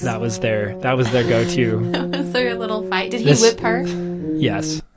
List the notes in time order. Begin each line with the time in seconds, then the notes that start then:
0.01 F#3
1.22 F3
2.38 F#3
3.59 F3
4.19 D#3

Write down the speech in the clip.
that was their that was their go to. was their little fight? Did he This- whip her? yes.